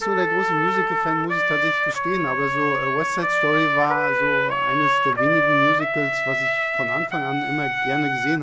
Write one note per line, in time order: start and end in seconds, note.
0.00 1.29 A4
1.29 1.93 D5
1.94 3.21 C#5
3.21 3.86 D5
3.89 4.50 B4
4.50 5.14 C#5
5.16 5.79 D5
5.79 7.09 E5
7.10 8.39 F#5